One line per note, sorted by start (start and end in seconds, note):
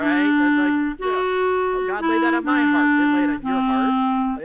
0.00 0.96 D4
0.98 1.96 F#4
1.98 2.43 E4
2.43 3.40 D4
3.41 4.39 C4